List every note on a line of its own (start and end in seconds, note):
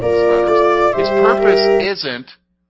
0.00 0.46 A#3
0.00 0.93 F4
0.00 0.47 A#4
0.00 0.92 D5
0.46 0.92 A3
0.46 0.92 D5
0.92 1.85 G3
0.92 1.85 G4
0.92 1.38 C5
0.92 1.84 E5
1.39 1.85 A#4